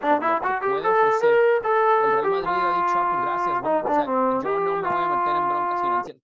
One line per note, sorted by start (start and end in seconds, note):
0.02 0.21 D4
0.21 0.41 E4
0.43 0.61 F#4
0.61 0.81 G4
0.83 1.20 A4
1.20 1.61 A#4
1.63 2.23 A4
2.23 2.43 G4
2.45 3.63 F4
3.63 3.83 D#4
3.87 4.05 D4
4.05 4.44 C4
4.44 4.83 G4
4.83 6.05 F4